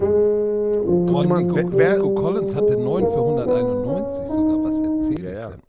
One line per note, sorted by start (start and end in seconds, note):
0.00 0.85 G#3
0.86 1.71 F3
1.71 2.55 G3
2.55 2.98 G#3
3.00 3.43 A#3
3.46 3.86 B3
3.86 4.29 C#4
4.29 5.15 D#4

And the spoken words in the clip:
Guck mal, Nico, wer, Nico Collins hatte 9 für 191 sogar. Was erzähle ja, ich denn?